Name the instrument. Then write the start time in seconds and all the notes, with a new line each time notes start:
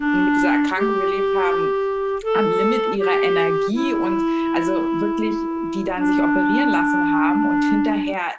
clarinet
0.00 D4
0.76 G4
2.23 A4
2.97 G4
3.73 E4
5.95 D4